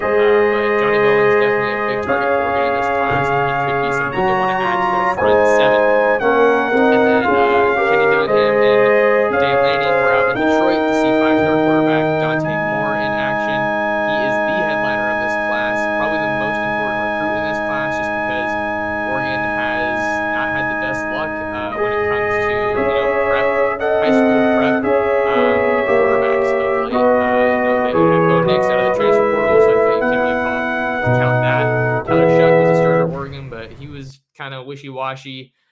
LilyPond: <<
  \new Staff \with { instrumentName = "trumpet" } { \time 4/4 \tempo 4 = 58 dis''2 f''2 | ais''4 gis''4 fis''4 f''4 | dis''4 f''4 g''2 | gis''1~ |
gis''1~ | gis''4 dis''4 e''4 fis''4 | e''2 dis''4 cis''8 dis''8 | e''4 fis''2 e''4 | }
  \new Staff \with { instrumentName = "horn" } { \time 4/4 c''2 cis''2~ | cis''4 c''4 ais'4 gis'8 ais'8 | c''4 cis''8 c''8 ais'2 | c''1~ |
c''1~ | c''2 cis''4 dis''4 | cis''2 b'2~ | b'2~ b'8 a'8 gis'4 | }
  \new Staff \with { instrumentName = "trombone" } { \time 4/4 gis'1 | fis'8 f'8 dis'4 cis'8 dis'8 f'8 g'8 | gis'2 dis'2~ | dis'1~ |
dis'1~ | dis'4 gis'2 a'4 | gis'4 g'4 fis'4 gis'8 fis'8 | e'2 dis'4 b4 | }
  \new Staff \with { instrumentName = "tuba" } { \time 4/4 gis2 cis'4 cis4 | fis4 gis4 ais8 c'8 cis'4 | gis4 cis'4 dis'4 dis4 | gis1~ |
gis1~ | gis2 cis'4~ cis'16 c'8. | cis'8 b8 ais4 b4 e8 fis8 | gis8 a8 b4 b,4 e4 | }
>>